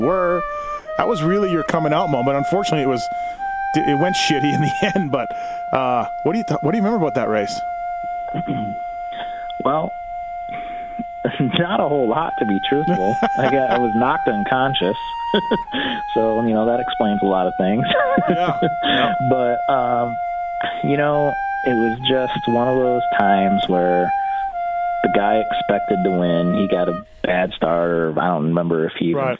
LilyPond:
\new Staff \with { instrumentName = "flute" } { \time 4/4 \tempo 4 = 71 d''4 dis''4 f''2 | g''2 f''2~ | f''1~ | f''2~ f''8 g''4.~ |
g''4. ais''4 gis''4 fis''8~ | fis''4 f''2.~ | f''4 g''4 gis''4 f''4 | g''4 f''2 dis''4 | }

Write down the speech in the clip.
were. That was really your coming out moment. Unfortunately, it was it went shitty in the end. But uh, what do you th- what do you remember about that race? Well, not a whole lot to be truthful. I got I was knocked unconscious, so you know that explains a lot of things. Yeah, yeah. but um, you know, it was just one of those times where the guy expected to win. He got a bad start, or I don't remember if he even Right.